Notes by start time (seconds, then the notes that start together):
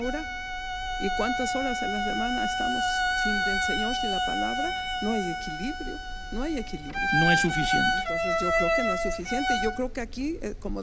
0.00 F#5
6.93 G5
7.48 F#5
8.05 E5
9.24 F#5